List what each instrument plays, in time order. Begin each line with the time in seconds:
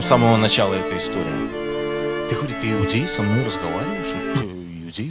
0.00 cello F3, viola D4, violin A4 F5
0.30 cello G3
0.52 cello A3, violin E5
1.01 cello A2, viola C#4
1.27 violin G4
1.47 cello D3, viola A3, violin F4 D5
2.47 cello A3, viola C#4, violin A4 E5
2.96 cello D4, viola D4, violin F#5
3.47 cello C#4, violin E5
3.95 cello A3, viola C#4
4.21 violin G4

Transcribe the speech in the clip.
с самого начала эта история. Ты, говорит, ты, иудей, со мной разговариваешь? Иудеи